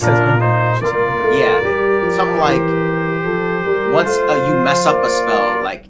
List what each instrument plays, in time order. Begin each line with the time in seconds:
0.00 tuba A#2, trombone D4, horn F4, trumpet A#4
0.39 trombone D#4, trumpet C5
0.80 tuba A#3, trombone F4, horn A#4, trumpet D5
1.22 tuba A3
1.62 tuba G3, trombone G4
2.01 tuba F3
2.43 tuba E3, trumpet C5
3.23 tuba F3, horn A4
3.64 tuba G3, horn A#4
4.04 tuba A3, trombone F4, horn C5
4.46 tuba F3
4.85 tuba A#3, trumpet D5
5.28 horn A#4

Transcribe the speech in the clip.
says undone. She said undone. Yeah, something like once uh, you mess up a spell, like